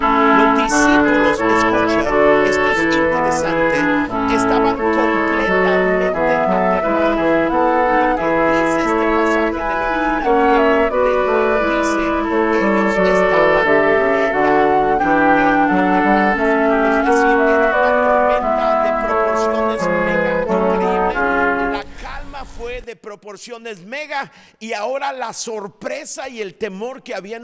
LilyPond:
<<
  \new Staff \with { instrumentName = "flute" } { \time 4/4 \tempo 4 = 88 a'4. b'8 cis''8 d''16 e''16 d''8 cis''8 | b'2 a'4 cis''4 | dis''4 e''2 fis''4 | e''2 gis''4 fis''8 e''8 |
d''2 cis''4 d''4 | e''4 fis''4 g''4 fis''4 | e''4 fis''8 e''8 d''4 e''4 | cis''4. b'8 a'4 gis'4 | }
  \new Staff \with { instrumentName = "oboe" } { \time 4/4 e'4 fis'8 gis'8 a'8 b'16 cis''16 a'4~ | a'4 gis'4 e'4 a'4~ | a'4 gis'8 a'8 b'8 gis'8 a'4 | gis'4 cis''4 b'4 cis''4 |
b'2 a'2~ | a'2 g'4 a'4~ | a'8 g'8 fis'2 e'4~ | e'4 gis'4 cis'8 dis'8 f'4 | }
  \new Staff \with { instrumentName = "clarinet" } { \time 4/4 cis'4 d'4 e'4 fis'4 | e'8 b8 e'8 d'8 cis'4 e'4 | fis'4 b4 e'4. dis'8 | e'2~ e'8 dis'8 cis'4 |
fis'4 e'2 fis'4 | g'4 fis'4 d'2 | cis'2 b2 | a4 gis4 a8 b8 cis'4 | }
  \new Staff \with { instrumentName = "bassoon" } { \time 4/4 a4 d4 a,4 d4 | e2 a,4 a8 gis8 | fis4 e8 fis8 gis8 e8 b4 | e4 a4 e'4 ais4 |
b8 a8 gis4 a8 g8 fis8 e8 | d8 cis8 d4 e4 fis8 g8 | a4 ais4 b4 gis4 | a4 f4 fis4 cis4 | }
>>